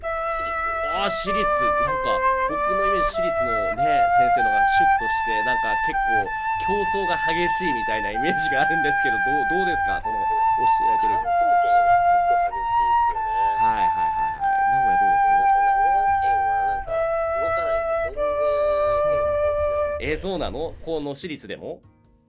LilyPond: \new Staff \with { instrumentName = "flute" } { \time 4/4 \tempo 4 = 96 e''2 d''4 c''4 | d''4 e''4 f''4 g''4 | a''4. g''8 a''2~ | a''4 g''2. |
a''2 f''2 | ais''4 a''2 g''4~ | g''2. e''4~ | e''4 d''2. | }